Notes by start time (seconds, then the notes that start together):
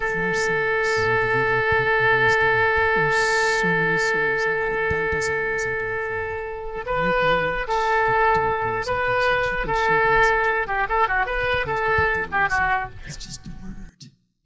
0.00 A4
6.86 B4
7.67 A4
8.86 B4
9.66 A4
10.67 G4
10.89 A4
11.08 F#4
11.26 B4
11.66 A4
12.31 G4
12.49 F#4